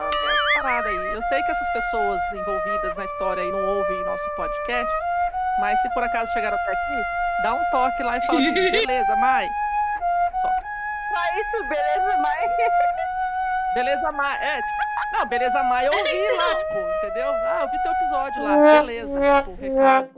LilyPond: \new Staff \with { instrumentName = "flute" } { \time 4/4 \tempo 4 = 102 d''4 dis''4 f''2 | dis''4 d''2. | dis''8 f''8 fis''4 f''2~ | f''2. g''4 |
gis''4 f''8 fis''8 gis''2 | fis''4 f''4 fis''2 | gis''2 fis''4 dis''4~ | dis''4 e''4 fis''4 gis''4 | }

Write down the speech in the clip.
as minhas paradas aí. Eu sei que essas pessoas envolvidas na história aí não ouvem nosso podcast, mas se por acaso chegaram até aqui, dá um toque lá e fala assim, beleza, Mai. É só. Só isso, beleza, mãe? Beleza, Mai. É, tipo, não, beleza, Mai, eu ouvi lá, Então. tipo, entendeu? Ah, eu vi teu episódio lá, beleza. Tipo, o recado